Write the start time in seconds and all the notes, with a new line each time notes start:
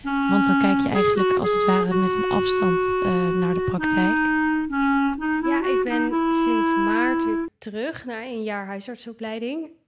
0.04 C#4
0.92 G#4
1.15 F#4
1.40 G#4
1.87 F#4
3.77 D#4
4.68 C#4
5.17 D#4
5.41 E4
5.61 F#4
5.87 D#4
6.09 E4